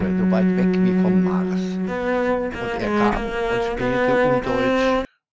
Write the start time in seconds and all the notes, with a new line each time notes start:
0.00 F#3
1.87 B3
2.54 A#3
2.81 G#3
3.14 A#3
3.80 B3
4.43 C4